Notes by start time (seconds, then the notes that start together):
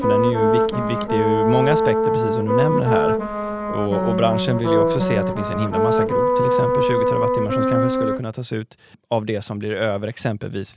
0.00 B3
0.32 A3
0.71 G#3
1.07 A3
2.45 B3
2.84 A3
3.18 G#3
3.90 F#3
4.62 E3
4.98 F#3
5.34 G#3
5.70 A3
6.07 B3
7.47 C4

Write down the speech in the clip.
För den är ju viktig ur många aspekter, precis som du nämner här. Och, och, branschen vill ju också se att det finns en himla massa grot, till exempel 20 terawattimmar som kanske skulle kunna tas ut av det som blir över exempelvis